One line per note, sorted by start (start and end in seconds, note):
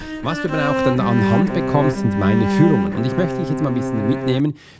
0.00 0.24 D#4
0.26 0.48 D4
0.48 0.97 C4
0.98 1.46 G3
1.47 1.94 C3
1.94 2.91 G3
2.95 4.40 C3